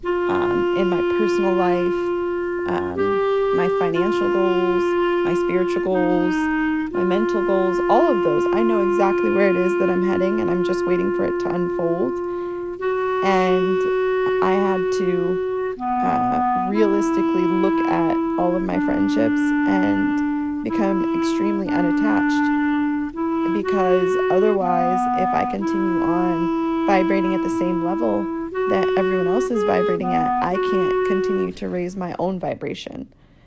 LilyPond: \new Staff \with { instrumentName = "clarinet" } { \time 4/4 \tempo 4 = 61 f'2. g'4 | f'2 dis'4 f'4~ | f'1~ | f'4 fis'2. |
b4 e'2 d'4~ | d'4 e'4 d'4. e'8 | fis'4 b4 e'2~ | e'4 fis'4 gis'8 b8 fis'4 | }